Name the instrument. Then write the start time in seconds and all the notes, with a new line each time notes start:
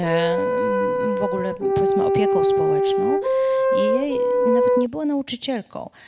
horn
0.01 B4
1.60 G4
3.22 C5
4.08 B4